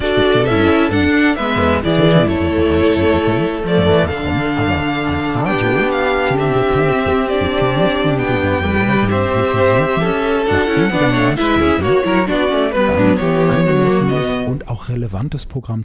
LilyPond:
<<
  \new Staff \with { instrumentName = "violin" } { \time 4/4 \tempo 4 = 132 d''4 e''4 fis''4 e''4 | d''4 cis''2. | d''4 f''2. | g''4 f''4 e''2 |
d''2 g''2 | e''2. fis''4~ | fis''4 e''4 cis''4 d''4 | b'4 cis''2 dis''4 | }
  \new Staff \with { instrumentName = "violin" } { \time 4/4 a'2. b'4 | gis'4 a'2.~ | a'1 | g'1~ |
g'2. b'4 | c''2 a'2 | d''8 cis''8 b'8 gis'8 fis'8 ais'8 fis'4 | b'8 d'8 g'4 fis'2 | }
  \new Staff \with { instrumentName = "viola" } { \time 4/4 fis'4 e'4 d'4 b4 | e'1 | a4 d'2.~ | d'2. c'4 |
d'2. g'4~ | g'2. fis'8 e'8 | d'4 e'4 fis'8 e'8 d'8 cis'8 | b2~ b8 ais8 b4 | }
  \new Staff \with { instrumentName = "cello" } { \time 4/4 d'4 cis'4 d'4 gis4 | e4 a2. | f8 e8 d2. | b2 c'2~ |
c'2 b4 g4 | c'2 cis'4 d'8 cis'8 | b8 a8 gis8 cis'8 ais8 fis8 b8 a8 | g8 fis8 e4 fis4 b,4 | }
>>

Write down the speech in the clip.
spezieller noch im Social-Media-Bereich entwickeln und was da kommt. Aber als Radio zählen wir keine Klicks. Wir zählen nicht unmittelbare Hörer, sondern wir versuchen nach unseren Maßstäben ein angemessenes und auch relevantes Programm